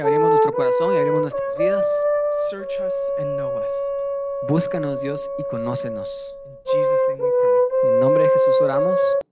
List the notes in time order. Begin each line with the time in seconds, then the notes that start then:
0.03 A4
0.52 B4
1.31 C#5
1.56 D5
2.58 C#5
6.65 C5
7.19 B4
7.70 C5
8.70 C#5